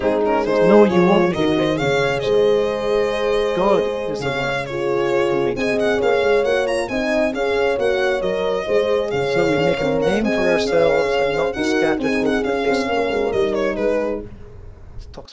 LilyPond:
<<
  \new Staff \with { instrumentName = "violin" } { \time 4/4 \tempo 4 = 135 gis'8 ais'8 c''4 cis''4 dis''4 | f''4 dis''2.~ | dis''4. f''4 cis''4.~ | cis''8 gis''8 fis''8 f''4 fis''8 ais''8 gis''8~ |
gis''8 f''4 fis''4 dis''4.~ | dis''8 f''2 fis''8 gis''4 | f''2 fis''4 gis''8 fis''8 | f''2 dis''8 cis''8 b'4 | }
  \new Staff \with { instrumentName = "horn" } { \time 4/4 dis'4 gis'2 ais'8 c''8 | cis''4 c''2.~ | c''4. cis''4 gis'4.~ | gis'8 dis''4 cis''2 dis''8~ |
dis''8 cis''2. c''8~ | c''8 cis''2~ cis''8 dis''4 | cis''4. c''8 ais'4 gis'4~ | gis'4 ais'2 gis'4 | }
  \new Staff \with { instrumentName = "horn" } { \time 4/4 c'8 cis'8 dis'4 f'4 fis'4 | gis'1~ | gis'2~ gis'8 f'4.~ | f'8 gis'2 fis'8 f'8 dis'8~ |
dis'8 gis'4 fis'4 ais'4 gis'8~ | gis'2 ais'4 gis'4~ | gis'2 fis'4 dis'4 | cis'2 dis'2 | }
  \new Staff \with { instrumentName = "tuba" } { \time 4/4 gis2 f4 dis4 | cis4 gis2.~ | gis4. cis2~ cis8~ | cis8 c'4 ais8 gis8 ais4 c'8~ |
c'8 cis'4 ais4 fis4 gis8~ | gis8 cis4 cis'8 c'8 ais8 c'4 | cis'2 dis'4 c'4 | cis'8 c'8 ais8 gis8 g4 gis4 | }
>>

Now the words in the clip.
It says, no, you won't make a great name for yourself. God is the one who makes people great. So we make a name for ourselves and not be scattered over the face of the whole earth. It talks